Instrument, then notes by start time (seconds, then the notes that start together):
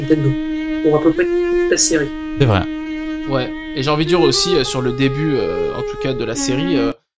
viola
0.00 D#4
1.15 F4
1.74 D#4
4.05 F4
4.33 G4
4.63 G#4
6.34 C#4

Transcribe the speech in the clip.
Nintendo, pour à peu près toute la série. C'est vrai. Ouais, et j'ai envie de dire aussi euh, sur le début, euh, en tout cas de la série, euh,